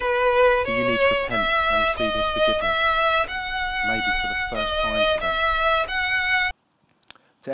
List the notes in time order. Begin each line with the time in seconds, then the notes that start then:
0.00 B4
0.64 C#5
1.30 E5
1.97 D#5
2.61 E5
3.28 F#5
4.54 D#5
5.20 E5
5.88 F#5